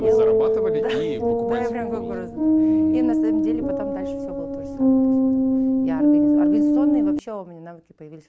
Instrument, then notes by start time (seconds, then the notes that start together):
tuba
0.00 A3
1.19 A#3
2.36 D#4
3.61 C#4
4.78 C4
5.97 D4